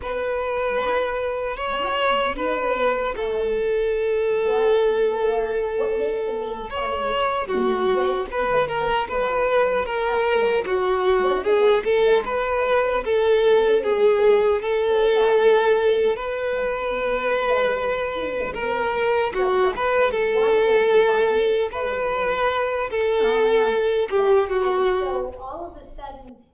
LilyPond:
\new Staff \with { instrumentName = "violin" } { \time 4/4 \tempo 4 = 76 b'2 cis''4 b'4 | a'1~ | a'8 cis''4 fis'4 b'8 ais'8 b'8~ | b'8 ais'4 fis'4 gis'8 a'8 b'8~ |
b'8 a'4 gis'4 a'4.~ | a'8 b'2. ais'8~ | ais'8 fis'8 b'8 a'2 b'8~ | b'4 a'4. g'8 fis'4 | }